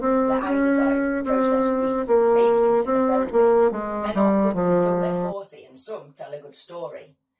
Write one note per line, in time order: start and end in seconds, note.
0.00 0.41 C4
0.42 1.24 C#4
1.24 2.06 C4
2.07 2.84 A#3
2.84 3.25 C4
3.32 3.71 A#3
3.71 4.12 G#3
4.14 4.54 G3
4.54 5.33 F3